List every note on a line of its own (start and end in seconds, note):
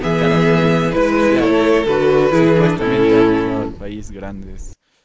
0.00 0.94 E3
0.00 0.92 B3
0.00 0.94 G#4
0.00 0.91 E5
0.91 1.40 G#3
0.91 1.85 E4
0.91 1.37 B4
0.91 1.41 B4
1.40 1.86 A3
1.40 2.31 A4
1.40 1.86 C#5
1.86 2.31 D3
1.86 2.31 F#4
1.86 2.76 B4
2.31 2.77 E3
2.31 2.54 E4
2.31 2.77 G#4
2.57 2.80 D4
2.76 3.70 A2
2.76 3.73 C#4
2.76 3.72 E4
2.76 3.69 A4